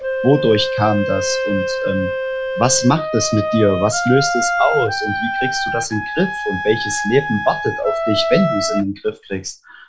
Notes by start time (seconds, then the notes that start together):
0.00 C5
2.94 D#5
3.91 F5
4.87 G5
5.89 G#5
7.83 E5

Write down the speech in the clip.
wodurch kam das und ähm, was macht es mit dir? Was löst es aus? Und wie kriegst du das in den Griff? Und welches Leben wartet auf dich, wenn du es in den Griff kriegst?